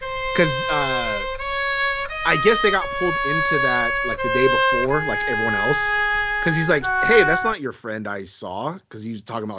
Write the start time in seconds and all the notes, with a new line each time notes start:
0.01 C5
1.38 C#5
2.09 D#5
2.80 C#5
4.17 C5
4.89 G#4
6.81 F#4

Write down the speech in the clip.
because uh, I guess they got pulled into that like the day before, like everyone else, because he's like, "Hey, that's not your friend I saw," because he was talking about